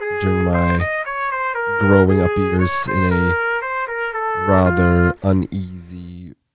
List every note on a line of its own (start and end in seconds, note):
0.00 0.52 G#4
0.53 0.78 C5
0.78 1.04 D#5
1.05 1.31 C#5
1.31 1.54 C5
1.54 2.06 A#4
2.08 2.58 G#4
2.58 2.84 C#5
2.87 3.10 C5
3.10 3.61 A#4
3.61 3.87 C5
3.87 4.13 A#4
4.13 4.64 A4
4.65 5.17 F4